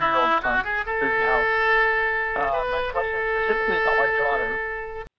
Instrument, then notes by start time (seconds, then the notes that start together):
oboe
0.00 E4
0.42 F#4
0.63 G#4
0.86 A4
2.52 B4
2.93 A4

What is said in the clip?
year old son. It's a busy house. Uh, my question is specifically about my daughter.